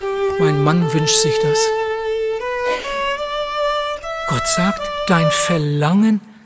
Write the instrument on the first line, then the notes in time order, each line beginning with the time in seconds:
violin
0.00 G4
0.80 A4
2.39 B4
2.83 C#5
3.17 D5
4.02 E5
4.78 D5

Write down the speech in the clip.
mein Mann wünscht sich das. Gott sagt, dein Verlangen